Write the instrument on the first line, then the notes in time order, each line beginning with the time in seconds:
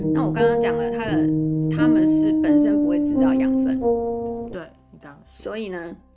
tuba
0.00 D#3
0.36 A#3
1.07 D#3
1.76 D#4
2.45 D4
3.15 C4
3.81 A#3